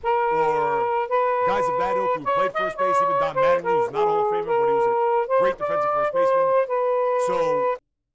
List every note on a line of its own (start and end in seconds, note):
0.03 1.08 A#4
1.08 2.19 B4
2.24 2.52 C#5
2.53 2.75 D#5
2.75 3.31 C#5
3.34 3.61 C5
3.62 3.90 A#4
3.92 4.45 G#4
4.45 5.27 A#4
5.27 5.54 C5
5.59 6.11 D5
6.11 6.67 C5
6.67 7.78 B4